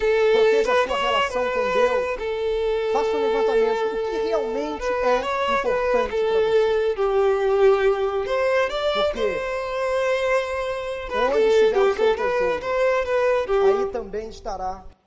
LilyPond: \new Staff \with { instrumentName = "violin" } { \time 4/4 \tempo 4 = 138 a'4. b'8 cis''4 b'4~ | b'4 a'2.~ | a'2. b'4 | cis''4 b'4 a'2 |
g'2. c''4 | d''4 c''2.~ | c''4. b'8 a'4 g'8 a'8 | b'4 c''4 b'4 g'4 | }